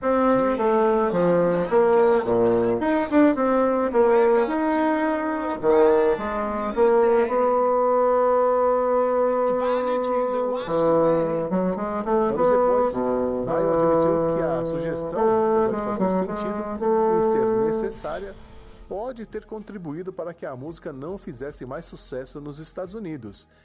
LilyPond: \new Staff \with { instrumentName = "bassoon" } { \time 4/4 \tempo 4 = 107 c'4 a4 f4 ais4 | ais,4 dis'8 d'8 c'4 ais4 | dis'2 dis4 gis4 | ais4 b2.~ |
b2. e4~ | e8 fis8 gis8 a8 b4 b,4 | e2. a4 | gis8 fis8 gis4 a2 | }